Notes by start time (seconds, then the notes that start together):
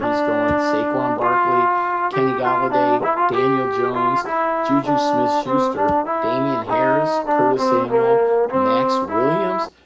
0.00 D4
1.22 F4
2.12 G4
2.44 F4
2.71 D4
3.03 E4
3.17 F4
3.33 G4
3.94 F4
4.25 E4
4.85 D4
5.45 C4
5.75 D4
6.05 E4
6.69 D#4
7.26 D4
7.57 C4
7.88 A#3
8.49 C4
9.08 E4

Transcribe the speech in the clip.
he's going. Saquon Barkley, Kenny Golladay, Daniel Jones, Juju Smith Schuster, Damien Harris, Curtis Samuel, Max Williams,